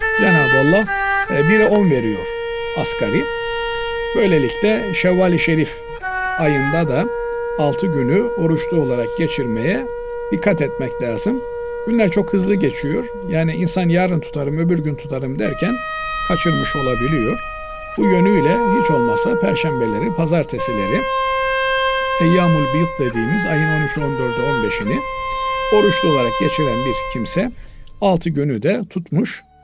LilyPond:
\new Staff \with { instrumentName = "oboe" } { \time 4/4 \tempo 4 = 70 a'4 g'8 a'8 ais'2~ | ais'2. fis'8 gis'8 | ais'1~ | ais'1~ |
ais'2 dis''2~ | dis''4 ais'2. | c''2. gis'4 | ais'4 c''2. | }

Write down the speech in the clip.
Cenab-ı Allah 1'e 10 veriyor asgari. Böylelikle Şevval-i Şerif ayında da 6 günü oruçlu olarak geçirmeye dikkat etmek lazım. Günler çok hızlı geçiyor. Yani insan yarın tutarım, öbür gün tutarım derken kaçırmış olabiliyor. Bu yönüyle hiç olmazsa perşembeleri, pazartesileri, Eyyamul Bid dediğimiz ayın 13'ü, 14'ü, 15'ini oruçlu olarak geçiren bir kimse 6 günü de tutmuş.